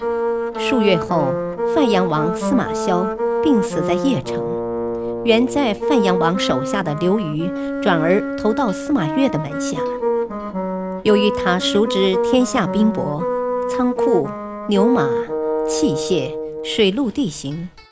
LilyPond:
\new Staff \with { instrumentName = "bassoon" } { \time 4/4 \tempo 4 = 114 ais4 a4 f4 ais4 | a8 g8 a4 ais4 f4 | ais,2. ais4 | c'4 gis4 cis'2~ |
cis'4 dis'4 cis'8 b8 ais8 gis8 | fis4 b4 cis'8 b8 ais8 gis8 | fis4 b4. ais8 gis4 | ais4 dis2. | }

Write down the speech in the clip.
数月后，范阳王司马萧病死在邺城，原在范阳王手下的刘虞转而投到司马越的门下。由于他熟知天下兵帛、仓库、牛马、器械。水陆地形